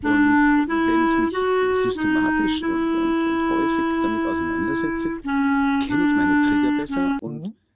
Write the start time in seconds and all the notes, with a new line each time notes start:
0.03 D4
0.67 E4
1.31 F#4
1.94 D#4
2.59 E4
5.24 C#4
5.87 D4
6.88 C#4